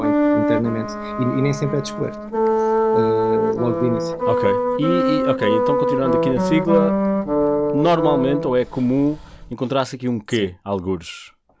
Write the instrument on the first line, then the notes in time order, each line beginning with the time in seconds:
bassoon
0.00 D4
0.62 G#3
2.31 A3
3.55 E3
4.18 B3
4.80 C4
5.38 B3
6.02 E3
6.35 F#3
6.66 G3
7.25 D3
7.91 E3